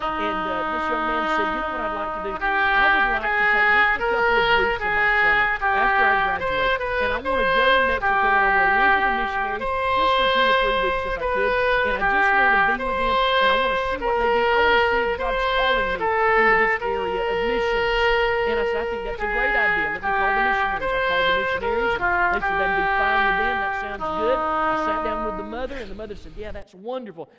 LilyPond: \new Staff \with { instrumentName = "oboe" } { \time 4/4 \tempo 4 = 75 dis'2. g'4 | gis'4 ais'4 gis'4 g'4 | c''8 b'8 c''4 g'2 | c''2 b'4 g'4 |
c''4. ais'4. c''4 | a'4 ais'2. | gis'4 g'4 c''4 ais'8 f'8 | g'2 dis'2 | }